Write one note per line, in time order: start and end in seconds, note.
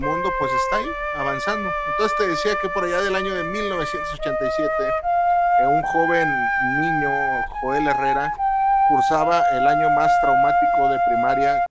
0.01 0.83 C5
0.83 4.16 D5
4.18 5.02 D#5
5.02 5.81 F5
5.81 7.48 G5
7.52 8.35 G#5
8.37 9.17 G5
9.17 11.66 F5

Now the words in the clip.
mundo pues está ahí avanzando. Entonces te decía que por allá del año de 1987, eh, un joven niño, Joel Herrera, cursaba el año más traumático de primaria,